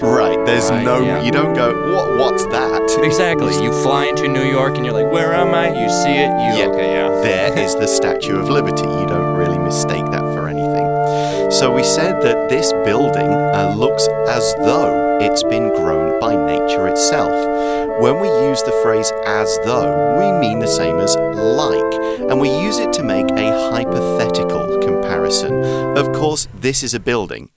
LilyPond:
<<
  \new Staff \with { instrumentName = "flute" } { \time 4/4 \tempo 4 = 73 a'2 d''4 cis''4 | d''2 e''4 f''8 g''8 | e''2 d''2~ | d''8. f''4 e''2 f''16~ |
f''8. e''4 f''4 e''4 f''16~ | f''4.~ f''16 e''2~ e''16 | f''4 e''4 c''4 d''4 | e''4 d''2 c''4 | }
  \new Staff \with { instrumentName = "horn" } { \time 4/4 e'4 fis'8 g'8 a'2~ | a'1 | ais'4 a'8 g'8 f'2~ | f'8. a'4 ais'4 a'4~ a'16~ |
a'8. cis''4 d''4. cis''8 d''16~ | d''4.~ d''16 cis''2~ cis''16 | d''4 b'4 a'4 g'8 f'8 | e'4 a'4 g'2 | }
  \new Staff \with { instrumentName = "horn" } { \time 4/4 cis'4 d'4. fis'8 e'4 | fis'2 cis'4 d'4~ | d'4 cis'4 a2~ | a8. d'2~ d'8 cis'8 d'16~ |
d'8. a'2 g'4 a'16~ | a'1~ | a'4 e'2 d'4 | c'2 b4 e'4 | }
  \new Staff \with { instrumentName = "tuba" } { \time 4/4 a4 d8 e8 fis8 g8 a4 | d2 a8 g8 f4 | g4 a4 d2~ | d4.~ d16 g4 a4 d16~ |
d8. a4 d'4 e'4 d'16~ | d'4.~ d'16 a2~ a16 | d4 gis4 a4 b4 | c'4 f4 g4 c4 | }
>>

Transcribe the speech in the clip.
Right, there's Right, no, yeah. you don't go, what, what's that? Exactly. You fly into New York and you're like, where am I? You see it. You, Yeah. okay, yeah. there is the Statue of Liberty. You don't really mistake that for anything. So we said that this building uh, looks as though it's been grown by nature itself. When we use the phrase as though, we mean the same as like, and we use it to make a hypothetical comparison. Of course, this is a building.